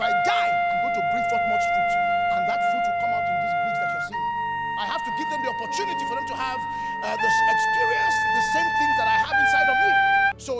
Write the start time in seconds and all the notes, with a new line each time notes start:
0.00 F5
4.11 A#5
7.18 A5
9.30 G5